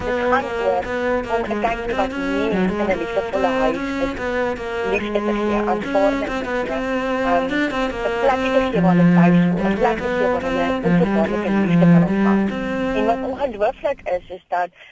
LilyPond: \new Staff \with { instrumentName = "cello" } { \time 4/4 \tempo 4 = 144 b4 ais4 b4 ais8 gis8 | ais8 c'8 cis'4 fis8 gis8 ais4 | c'4 cis'4 b4 ais4 | gis2 cis'4 c'8 b8 |
c'2 d'8 c'8 ais4 | c'4 f2 g8 a8 | b4 c'4 f8 g8 gis8 g8 | f4 g4 c'2 | }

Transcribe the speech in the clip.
Dit gaan oor om 'n kindjie wat nie in 'n liefdevolle huis is nie, liefde te gee, aanvaarding te gee, um 'n plekie te gee waar hulle tuis voel, 'n plek te gee waar hulle onvoorwaardelike liefde kan ontvang. En wat ongelooflik is is dat